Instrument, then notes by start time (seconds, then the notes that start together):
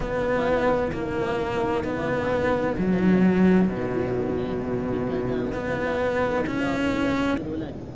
cello
0.00 B3
0.92 A#3
1.83 B3
2.77 F#3
3.68 B2
5.52 B3
6.46 C#4